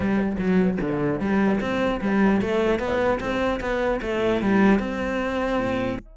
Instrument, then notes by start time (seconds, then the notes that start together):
cello
0.00 G3
0.38 F#3
0.81 D3
1.20 G3
1.60 C4
2.01 G3
2.41 A3
2.79 B3
3.20 C4
3.60 B3
4.01 A3
4.41 G3
4.79 C4